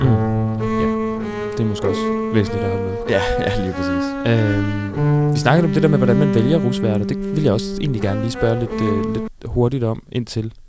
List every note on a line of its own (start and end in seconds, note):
0.01 0.60 A2
0.60 1.21 A3
1.22 1.84 G#3
1.87 2.45 A3
2.45 3.07 A#3
3.11 3.72 B3
3.72 4.32 C#4
4.32 4.94 D4
4.95 5.55 D3
5.55 8.02 G3
8.04 8.34 C4
8.34 8.65 B3
8.69 9.28 A3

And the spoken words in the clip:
Mm. Ja. Det er måske også væsentligt at have med. Ja, ja, lige præcis. Øhm, vi snakkede om det der med, hvordan man vælger rusværter. Det vil jeg også egentlig gerne lige spørge lidt, øh, lidt hurtigt om indtil.